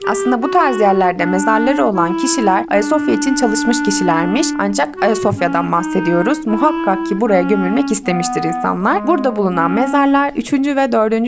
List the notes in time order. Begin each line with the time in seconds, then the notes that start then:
0.00 G4
0.39 F#4
1.15 D4
1.91 E4
2.67 D4
4.93 F#4
5.33 C#4
5.72 D#4
6.44 E4
7.23 C#4
8.01 B3
8.77 G#3
9.49 C#4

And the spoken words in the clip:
Aslında bu tarz yerlerde mezarları olan kişiler Ayasofya için çalışmış kişilermiş. Ancak Ayasofya'dan bahsediyoruz. Muhakkak ki buraya gömülmek istemiştir insanlar. Burada bulunan mezarlar 3. ve 4.